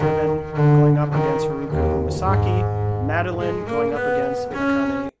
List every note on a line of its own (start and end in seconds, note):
0.00 0.57 D#3
0.57 1.13 D3
1.14 1.71 D#3
1.71 2.26 D#2
2.26 3.39 G#2
3.39 3.66 G#3
3.66 3.95 A#3
3.95 4.51 B3
4.54 5.09 C#4